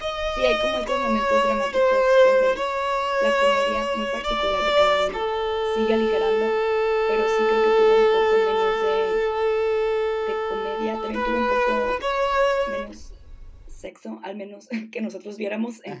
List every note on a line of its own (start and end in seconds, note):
0.00 0.86 D#5
0.87 1.73 C#5
1.73 2.56 C5
2.56 4.24 C#5
4.24 5.09 D5
5.13 11.13 A4
11.14 11.99 B4
12.01 12.86 C#5